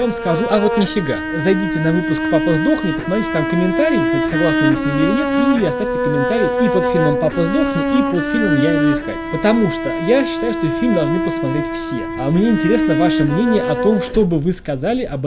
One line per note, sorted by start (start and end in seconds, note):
0.00 0.85 A#3
0.85 2.99 D#4
3.02 4.30 E4
4.31 4.73 D#4
4.73 5.59 C#4
5.59 7.31 B3
7.31 8.15 C#4
8.15 9.00 D4
9.01 12.43 E4
12.43 13.28 D#4
13.28 14.14 B3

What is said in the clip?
вам скажу, а вот нифига. Зайдите на выпуск «Папа сдохни», посмотрите там комментарии, кстати, согласны вы с ними или нет, и оставьте комментарий и под фильмом «Папа сдохни», и под фильмом «Я иду искать». Потому что я считаю, что фильм должны посмотреть все. А мне интересно ваше мнение о том, что бы вы сказали об